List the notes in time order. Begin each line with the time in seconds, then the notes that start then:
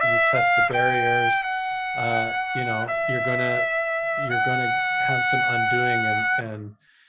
0.00 E5
0.33 F5
0.72 G5
1.43 F#5
2.87 E5
4.29 F#5